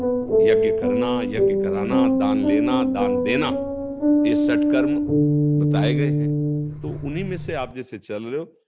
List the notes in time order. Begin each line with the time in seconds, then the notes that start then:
0.00 B3
0.30 A3
0.81 B3
1.37 G3
1.90 C4
2.43 D4
2.69 C4
2.96 B3
3.48 C#4
4.00 D4
5.08 D3